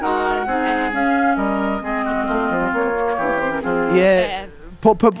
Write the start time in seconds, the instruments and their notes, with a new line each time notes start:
0.00 bassoon D#4, clarinet F#4, oboe A#4, flute F#5
0.46 bassoon C4, clarinet D#4, oboe G#4
0.91 clarinet C#4, bassoon C#4, flute F5
1.35 bassoon G3, oboe A#4, flute D#5
1.80 bassoon G#3, clarinet C4, oboe G#4
2.05 oboe F#4
2.25 bassoon A3, oboe F4
2.49 bassoon F3
2.72 bassoon A#3, flute C#5
2.94 clarinet A#3
3.16 bassoon E3, oboe G4
3.40 clarinet C4, flute C5
3.49 clarinet C#4, flute A#4
3.60 bassoon F3, clarinet C4, oboe F4, flute G#4